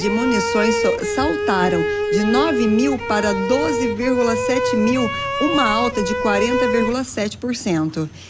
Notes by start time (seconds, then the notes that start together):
0.00 A#4
1.01 G#4
2.98 A#4
4.01 B4
4.94 C#5
5.92 B4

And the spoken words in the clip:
de munições saltaram de 9 mil para 12,7 mil, uma alta de 40,7%.